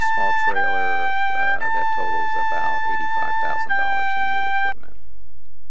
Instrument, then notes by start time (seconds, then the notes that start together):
trumpet
0.00 A5
0.54 G5
1.59 A5
3.68 G5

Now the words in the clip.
small trailer uh, that totals about $85,000 in new equipment.